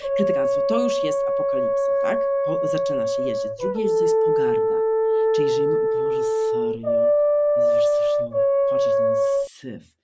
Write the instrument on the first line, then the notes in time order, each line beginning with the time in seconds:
horn
0.00 C#5
3.59 B4
3.75 A4
6.83 D5
8.31 C#5